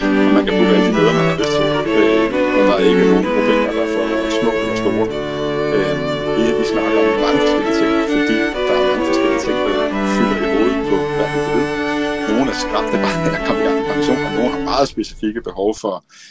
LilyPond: <<
  \new Staff \with { instrumentName = "violin" } { \time 4/4 \tempo 4 = 130 g'4 d''4 e''4 d''4 | cis''4 b'4 a'4 b'4 | cis''2. d''4~ | d''2~ d''8 cis''4 d''8~ |
d''8 e''4 fis''4 d''4 cis''8~ | cis''8 d''4 e''2 fis''8~ | fis''1 | e''2 fis''2 | }
  \new Staff \with { instrumentName = "violin" } { \time 4/4 d'4 a'4 b'8 cis''8 d''8. ais'16 | a'4 fis'2 e'4~ | e'2. fis'4~ | fis'4. a'2~ a'8~ |
a'2~ a'8 b'4 g'8~ | g'8 fis'4 b'4 a'4.~ | a'2. b'4~ | b'4 a'2. | }
  \new Staff \with { instrumentName = "viola" } { \time 4/4 b4 d'4 g'4 a'8 g'16 fis'16 | e'4 d'4 cis'4 b4 | a1~ | a4. fis'4 e'4 d'8~ |
d'8 e'4 d'8 e'8 fis'4 e'8~ | e'8 d'2 cis'4 d'8~ | d'1~ | d'4 cis'4 d'4 cis'4 | }
  \new Staff \with { instrumentName = "cello" } { \time 4/4 g4 fis4 e4 d4 | a4 b4 fis4 gis4 | a2 a,4 d4~ | d2~ d8 a4 b8~ |
b8 cis'4 d'4 b4. | ais8 b8 a8 g4 a4 d8~ | d4. d'4 cis'8 b8 a8 | g8 e8 a4 d2 | }
>>